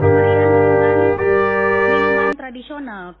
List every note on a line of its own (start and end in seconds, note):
0.00 1.18 G2
0.00 1.18 A#3
0.00 1.17 D4
0.00 1.18 G4
1.17 2.33 G3
1.17 2.33 G4
1.17 2.33 A#4
1.17 2.33 D5